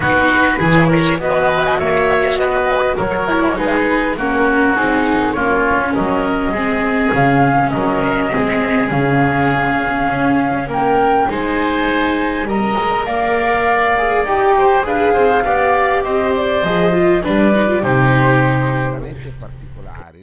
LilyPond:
<<
  \new Staff \with { instrumentName = "flute" } { \time 4/4 \tempo 4 = 101 b'4. cis''8 dis''4 e''4 | dis''4 cis''4 b'4 ais'4 | gis'4 cis''4 dis''2 | f''4 dis''2 f''4~ |
f''2 g''4 gis''4~ | gis''4 ais''4 f''2 | g''4 f''2 dis''8 d''8 | dis''4 d''4 c''2 | }
  \new Staff \with { instrumentName = "oboe" } { \time 4/4 fis'4 gis'8 ais'8 b'4 cis''4 | b'4 ais'4 gis'4 fis'4~ | fis'4 f'4 ais'4 gis'4~ | gis'4 ais'4 gis'2~ |
gis'2 ais'4 c''4~ | c''4 dis''4 d''2~ | d''8 c''8 b'8 c''8 d''4 c''4~ | c''4 b'4 g'2 | }
  \new Staff \with { instrumentName = "viola" } { \time 4/4 dis'4 e'4 fis'2~ | fis'4. e'8 dis'4 cis'4 | dis'4 cis'2 c'4 | cis'2 c'4 cis'4~ |
cis'2. dis'4~ | dis'4 ais'2~ ais'8 gis'8 | g'4 gis'4 g'2 | gis'8 f'8 d'8 dis'16 f'16 dis'2 | }
  \new Staff \with { instrumentName = "double bass" } { \time 4/4 b4 e4 b4 ais4 | b4 fis4 gis4 ais4 | c'4 ais8. cis'16 fis4 gis4 | cis4 fis4 gis4 cis4~ |
cis4 cis'4 ais4 gis4~ | gis4 g8 gis8 ais2 | dis'4 d'8 c'8 b4 c'4 | f4 g4 c2 | }
>>